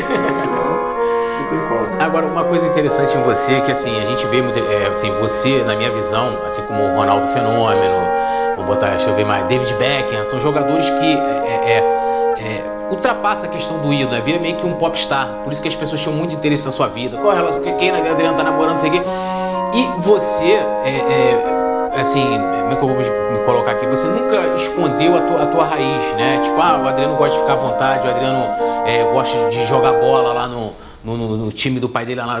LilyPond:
<<
  \new Staff \with { instrumentName = "flute" } { \time 4/4 \tempo 4 = 63 cis''2. f''4 | dis''2. f''4 | g''4 gis''2 f''4 | g''4 gis''2.~ |
gis''2 f''8 fis''8 gis''4 | ais''4 gis''4 fis''4 f''4 | dis''2 f''4 g''4~ | g''4 f''2 g''4 | }
  \new Staff \with { instrumentName = "horn" } { \time 4/4 gis'4 ais'4. c''8 cis''4 | c''2. cis''4~ | cis''4 c''2 cis''4~ | cis''4 c''2.~ |
c''2 gis'4 cis''4~ | cis''4 c''4 ais'4 gis'8 ais'8 | c''2 f'4 ais'4 | c''2 ais'2 | }
  \new Staff \with { instrumentName = "trombone" } { \time 4/4 f'2 fis'4 gis'4~ | gis'1 | ais'4 dis'4 gis'2 | ais'4 dis'2.~ |
dis'2 cis'8 dis'8 f'4 | fis'8 f'8 dis'4 cis'8 dis'8 f'8 fis'8 | gis'2. g'8 f'8 | dis'2 d'4 ais4 | }
  \new Staff \with { instrumentName = "bassoon" } { \time 4/4 cis'8 b8 ais8 gis8 fis8 f8 dis8 cis8 | gis2. cis'4 | ais4 c'4 gis4 cis'4 | ais4 gis2.~ |
gis2 cis4 cis'4 | fis4 gis4 ais8 c'8 cis'4 | gis4 c'4 d'4 dis'8 d'8 | c'8 ais8 gis4 ais4 dis4 | }
>>